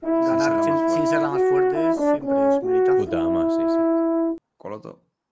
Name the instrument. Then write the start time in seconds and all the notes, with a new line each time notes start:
horn
0.02 E4
1.31 F#4
1.74 E4
1.97 D4
2.20 C#4
2.62 F#4
3.08 E4